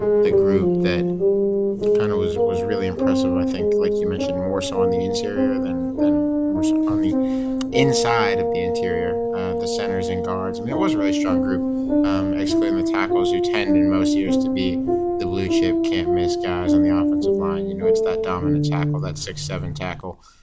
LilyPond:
\new Staff \with { instrumentName = "tuba" } { \time 4/4 \tempo 4 = 101 gis8 g8 f4 g4 gis4 | ais4 c'4 gis4 cis'4 | ais4 c'4 d'4 dis'4 | c'4 ais2.~ |
ais2 dis'8 d'8 c'4 | d'4 e'4 f'4 d'4 | c'4 f'4 e'4 f'4 | d'4 g4 a4 d4 | }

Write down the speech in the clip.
the group that kind of was was really impressive. I think, like you mentioned, more so on the interior than than more so on the inside of the interior, uh, the centers and guards. I mean, it was a really strong group, um, excluding the tackles, who tend in most years to be the blue chip, can't miss guys on the offensive line. You know, it's that dominant tackle, that six seven tackle.